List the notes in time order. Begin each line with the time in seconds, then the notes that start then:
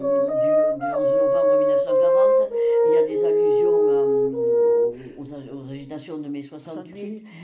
0.00 C#5
0.28 D#5
0.79 F5
0.93 C#5
1.86 C5
2.50 A#4
3.08 G#4
4.33 A#4